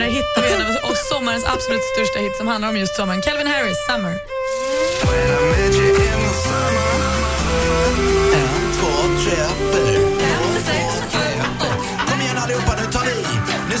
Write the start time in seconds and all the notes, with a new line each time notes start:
0.00 D5
0.53 E5
0.79 D5
1.02 C5
2.65 D5
4.28 C5
5.04 B4
5.56 G4
6.10 C5
7.46 B4
7.96 G4
8.50 F4
9.56 G4
10.36 F4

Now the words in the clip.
där hittar vi en av oss sommarens absolut största hit som handlar om just sommaren. Calvin Harris, Summer. En, två, tre, Nu